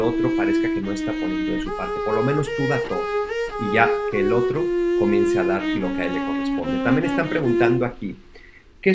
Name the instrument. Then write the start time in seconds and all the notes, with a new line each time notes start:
viola
0.00 E4
0.83 D#4
1.65 G#4
2.46 A#4
2.89 G#4
3.29 A#4
3.50 G#4
4.11 F#4
4.56 F4
5.59 D#4
5.79 C#4
6.63 C4
7.01 C#4
7.24 D#4
7.43 F4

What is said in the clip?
otro parezca que no está poniendo de su parte. Por lo menos tú da todo y ya que el otro comience a dar lo que a él le corresponde. También están preguntando aquí, ¿qué